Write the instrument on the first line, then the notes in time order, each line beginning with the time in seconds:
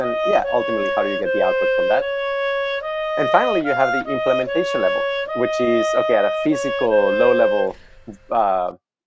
clarinet
0.00 D#5
0.43 C#5
1.23 C5
2.00 C#5
2.81 D#5
3.63 F5
4.04 D#5
4.46 C#5
5.27 D#5
6.49 C#5
6.88 C5